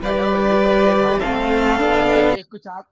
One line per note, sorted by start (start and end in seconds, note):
0.00 1.18 G3
0.00 1.22 G4
0.00 1.19 B4
0.00 1.19 D5
1.19 1.80 A3
1.19 1.78 C4
1.19 2.36 A4
1.19 2.36 F5
1.78 2.36 B3
1.78 2.36 D4